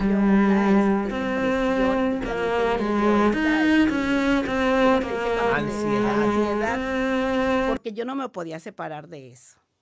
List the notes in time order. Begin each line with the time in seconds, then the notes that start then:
0.00 G3
1.10 C4
2.25 A#3
2.79 G#3
3.33 D#4
3.89 C#4
4.46 C4
5.02 A#3
5.56 G#3
6.67 C4